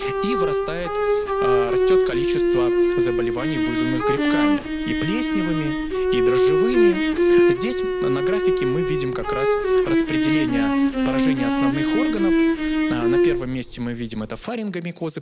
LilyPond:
\new Staff \with { instrumentName = "viola" } { \time 4/4 \tempo 4 = 143 g'2 gis'4 g'4 | fis'4 f'2. | dis'4. gis'8 d'4 dis'4~ | dis'2 fis'2 |
f'8 dis'8 f'4 fis'2~ | fis'2 gis'4 fis'8 e'8 | dis'4 cis'4 c'4 cis'4 | dis'4 e'4 dis'4 f'4 | }